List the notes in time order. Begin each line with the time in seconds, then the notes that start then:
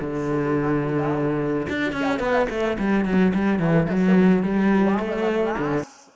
0.00 D3
1.69 D4
1.92 C#4
2.19 B3
2.49 A3
2.78 G3
3.05 F#3
3.34 G3
3.59 E3
3.89 F#3
4.43 G3
4.99 A3
5.57 D3